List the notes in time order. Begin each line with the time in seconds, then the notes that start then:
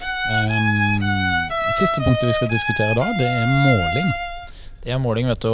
0.00 F#5
0.48 G#5
1.01 F#5
1.49 E5
1.99 D#5
2.49 G#5
3.00 F5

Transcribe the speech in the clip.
Um, siste punktet vi skal diskutere da, det er måling. Det er måling, vet du.